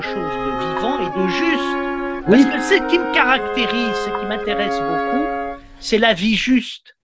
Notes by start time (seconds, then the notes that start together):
0.00 C4 G#4 D#5 G#5
0.54 F#4
1.10 C#4 F4 C#5
2.21 C4 D#4 G#4 F#5
2.80 A#4
3.33 G#3 G#4 C5
4.45 C#4 C#5 F5